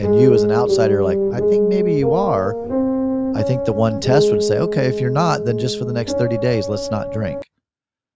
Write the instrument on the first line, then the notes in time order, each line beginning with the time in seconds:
tuba
0.01 G#3
0.67 G3
1.37 G#3
2.02 A#3
2.69 C4
3.35 C#4
4.04 G#3
6.07 C#4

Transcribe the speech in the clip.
and you as an outsider are like, I think maybe you are, I think the one test would say, okay, if you're not, then just for the next 30 days, let's not drink.